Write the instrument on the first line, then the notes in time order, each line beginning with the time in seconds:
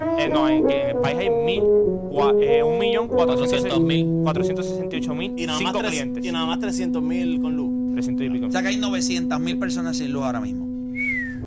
tuba
0.00 E4
0.30 D#4
0.64 C#4
0.93 B3
1.24 A#3
1.56 G#3
1.84 F#3
2.16 G#3
2.46 A#3
3.11 B3
3.71 E3
4.36 F#3
4.92 B3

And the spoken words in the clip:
Eh, no, en, que en el país hay mil, cua- eh, un millón 400.000. 468 mil, Y nada, más tres- clientes. y nada más 300 mil con luz. 300 y pico. O sea que hay 900 mil personas sin luz ahora mismo.